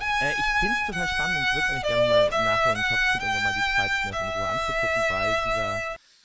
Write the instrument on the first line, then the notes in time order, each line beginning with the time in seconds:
violin
0.00 G#5
0.91 F#5
1.83 D5
2.31 E5
2.75 F#5
3.19 G5
4.12 E5